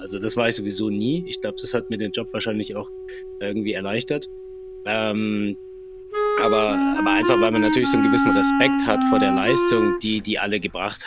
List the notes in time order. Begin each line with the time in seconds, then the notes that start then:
0.00 F#4
6.11 G#4
6.67 C#4
6.94 D#4
7.21 F4
7.50 D#4
7.79 C#4
8.89 C4
9.43 F4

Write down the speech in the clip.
Also das war ich sowieso nie. Ich glaube, das hat mir den Job wahrscheinlich auch irgendwie erleichtert. Ähm, aber, aber einfach, weil man natürlich so einen gewissen Respekt hat vor der Leistung, die die alle gebracht